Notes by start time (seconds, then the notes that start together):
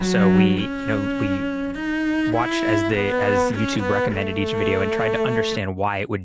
0.00 F#3
0.59 C#4
1.75 D#4
2.33 E4
2.95 B3
3.55 C#4
3.79 B3
4.13 A3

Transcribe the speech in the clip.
So we, you know, we watched as the as YouTube recommended each video and tried to understand why it would